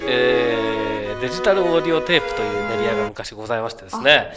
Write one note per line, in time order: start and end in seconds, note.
0.00 1.03 C#4
0.00 1.03 E4
0.00 0.50 G#4
0.00 1.02 C#5
0.50 1.02 A#4
1.03 2.06 B3
1.03 2.06 F#4
1.03 3.09 B4
1.03 2.07 D#5
2.06 2.57 A#3
2.06 3.09 G#4
2.06 3.09 F5
2.59 3.09 G#3